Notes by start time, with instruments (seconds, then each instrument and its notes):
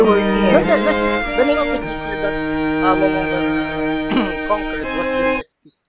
0.00 cello G3, viola D#4, violin A#4 D#5
0.61 cello G#3, violin C5 F5
1.21 cello A#3, viola D4, violin A#4
1.81 cello D#3, viola D#4, violin G5
4.23 cello D#4
4.81 cello C4, violin C5 G#5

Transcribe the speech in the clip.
were in No, the, the, the name of the city that uh, Momonga uh, conquered was the Re-Estize